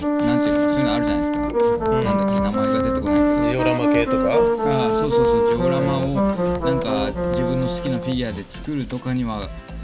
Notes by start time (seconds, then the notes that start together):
0.00 D4
1.52 A#3
1.79 A3
2.02 G3
2.51 C4
3.04 D4
3.57 D#4
3.80 D4
4.05 C4
4.31 A#3
4.56 A3
5.09 A#3
5.57 F3
6.14 G3
6.35 F3
6.59 E3
6.84 C3
7.14 F3